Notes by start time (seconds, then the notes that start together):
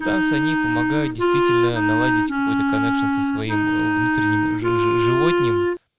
0.00 D#4
1.17 F4
1.72 D#4
2.28 C#4
3.47 D#4
4.61 F4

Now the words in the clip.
танцы, они помогают действительно наладить какой-то коннекшн со своим э, внутренним ж- ж- животним,